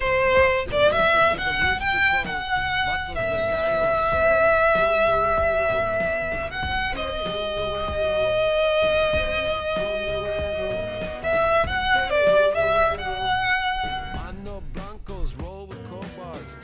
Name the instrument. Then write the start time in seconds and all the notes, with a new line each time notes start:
violin
0.00 C5
0.71 D5
0.92 E5
1.37 F#5
1.80 G5
2.25 F#5
3.14 E5
6.50 F#5
6.96 D#5
11.23 E5
11.66 F#5
12.10 D5
12.55 E5
12.97 F#5